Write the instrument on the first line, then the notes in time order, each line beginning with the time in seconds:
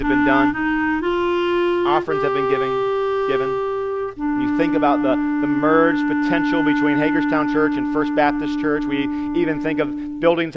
clarinet
0.01 D4
0.52 D#4
1.01 F4
2.06 G4
4.16 D4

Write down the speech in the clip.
have been done. Offerings have been giving, given. You think about the, the merged potential between Hagerstown Church and First Baptist Church, we even think of buildings